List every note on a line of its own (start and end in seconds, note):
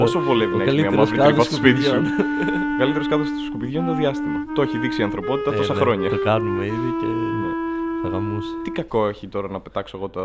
0.00 0.74 F4
0.76 1.50 D#4
1.52 3.71 D4
3.71 4.07 C4
4.07 4.44 D4
4.44 5.19 D#4
5.19 5.93 G#4
5.94 6.31 G4
6.31 6.65 F4
6.65 8.88 E4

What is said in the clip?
Πόσο βολεύει Ο να έχεις μια καλύτερος μαύρη τρύπα κάδος στο σπίτι σου; σκουπιδιών. Καλύτερος κάτω στο σκουπιδιό είναι το διάστημα. Το έχει δείξει η ανθρωπότητα Ε, τόσα ναι, χρόνια. Το κάνουμε ήδη και Ναι. Θα γαμούσε. Τι κακό έχει τώρα να πετάξω εγώ τα...